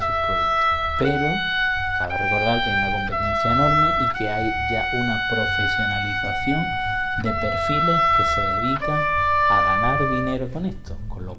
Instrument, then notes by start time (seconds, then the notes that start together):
oboe
0.00 E5
1.03 F#5
2.09 G5
3.11 E5
4.14 F#5
7.24 E5
8.80 D5